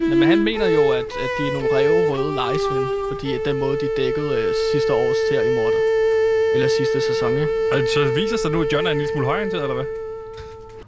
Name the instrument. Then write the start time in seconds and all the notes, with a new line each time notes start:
viola
0.00 E4
0.54 A4
1.10 B4
1.60 A4
2.15 G4
3.24 A4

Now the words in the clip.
Jamen, han mener jo, at, at de er nogle ræve røde lejesvend, fordi at den måde, de dækkede øh, sidste års seriemorder. Eller sidste sæson, ikke? Og så viser sig nu, at John er en lille smule højorienteret, eller hvad?